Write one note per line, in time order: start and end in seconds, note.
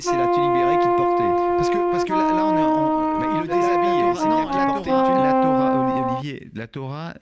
0.03 2.06 F4
2.06 3.44 D#4
3.45 4.14 F4
4.16 4.45 D#4
4.45 4.79 C#4
4.84 6.22 C4